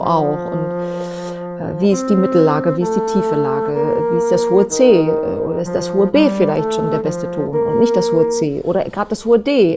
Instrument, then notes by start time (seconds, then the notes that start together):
bassoon
0.00 F3
1.89 C4
2.79 A3
3.73 A#3
4.68 D#3
5.64 F3
6.12 G3
6.55 A3
7.01 F3
7.51 A#3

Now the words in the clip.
auch und äh, wie ist die Mittellage, wie ist die tiefe Lage, wie ist das hohe C äh, oder ist das hohe B vielleicht schon der beste Ton und nicht das hohe C oder gerade das hohe D.